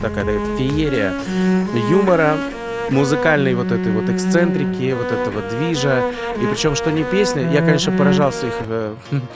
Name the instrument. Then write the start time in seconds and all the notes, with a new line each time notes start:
cello
0.00 G#3
0.84 C#4
1.26 F#3
1.66 G#3
2.09 C#4
2.51 A#3
2.92 B3
3.35 F#3
4.90 B3
5.34 A#3
5.73 B3
6.14 A#3
6.34 G#3
6.55 A#3
6.98 B3
7.40 E3
7.81 F#3
8.23 A#3